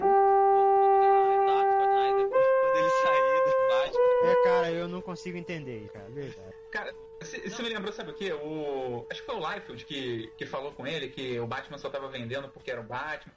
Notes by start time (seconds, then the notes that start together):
0.00 G4
2.31 C5
3.93 B4
4.68 A4